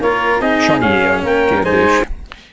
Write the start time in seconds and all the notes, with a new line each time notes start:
0.00 A#3 F4 A#4 C#5
0.40 C4 D#4 G#4 D#5
0.81 C#4 F5
1.23 A#3 A#4 G5
1.63 G#3 D#4 C5 G#5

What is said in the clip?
Sanyi a kérdés.